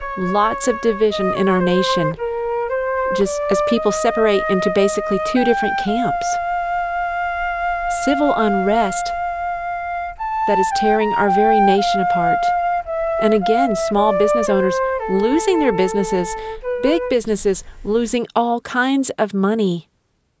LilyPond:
\new Staff \with { instrumentName = "flute" } { \time 4/4 \tempo 4 = 112 cis''2 dis''8 cis''8 c''4 | ais'4 c''4 d''4 dis''4~ | dis''2 g''4 f''4~ | f''1~ |
f''2. a''4 | g''8 ais''8 g''4 f''2 | e''4 f''8 e''8 d''4 c''4 | a'2. b'4 | }